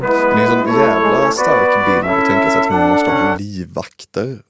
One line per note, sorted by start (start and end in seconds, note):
0.00 0.68 G#3
0.00 0.67 B3
0.00 1.35 E4
0.00 0.66 B4
0.66 1.36 A3
0.66 1.01 A3
0.66 1.33 C#5
1.01 1.18 G#3
1.18 1.35 C#4
1.35 2.03 B3
1.35 2.04 F#4
1.35 2.02 B4
1.35 2.02 D5
2.02 2.69 C#4
2.02 2.70 E4
2.02 3.37 A4
2.02 2.70 E5
2.69 3.37 D4
2.69 3.04 D4
2.69 3.37 F#5
3.04 3.37 C#4